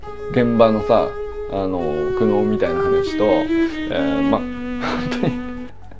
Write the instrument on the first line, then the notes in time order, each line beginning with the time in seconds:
viola
0.02 G#4
1.78 F#4
2.65 G4
3.06 D#4
3.48 E4
3.70 D#4
3.95 C#4
4.36 B3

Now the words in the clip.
現場のさあの苦悩みたいな話と、えー、まあ本当に